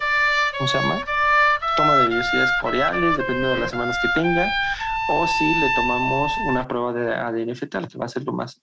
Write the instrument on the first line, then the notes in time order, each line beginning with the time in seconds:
oboe
0.00 D5
0.52 C#5
1.06 D5
1.61 E5
2.10 F5
2.65 E5
2.92 D5
3.18 C5
3.72 F5
4.22 G5
4.79 A5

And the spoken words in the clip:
¿cómo se llama? Toma de vellosidades coreales, dependiendo de las semanas que tenga, o si le tomamos una prueba de ADN fetal, que va a ser lo más,